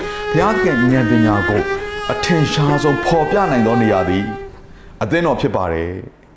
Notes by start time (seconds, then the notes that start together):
0.00 G#4
0.45 F#4
0.67 F4
0.94 D#4
1.33 F4
1.58 G4
1.78 G#4
2.71 F4
3.13 G4